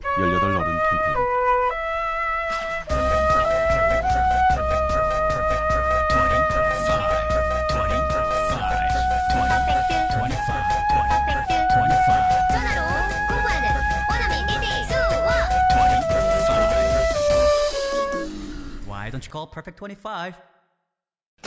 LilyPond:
\new Staff \with { instrumentName = "flute" } { \time 4/4 \tempo 4 = 105 cis''4 dis''4 b'4 e''4~ | e''4 dis''4 e''4 fis''4 | dis''1~ | dis''2. fis''4~ |
fis''2 gis''2 | fis''2 gis''2~ | gis''2 e''4 fis''4 | e''2 d''4 cis''4 | }